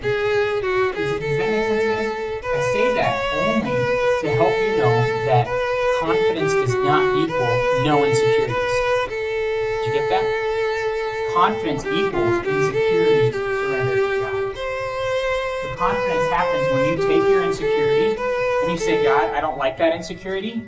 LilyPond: \new Staff \with { instrumentName = "violin" } { \time 4/4 \tempo 4 = 99 gis'4 fis'8 gis'8 a'2 | b'4 cis''4 b'4 a'4~ | a'4 b'4 a'8 g'8 fis'4 | b'4 a'4 b'4 a'4~ |
a'2.~ a'8 g'8 | f'8 g'8 a'4 g'2 | c''2 b'4 c''4 | g'4 a'4 b'4 a'4 | }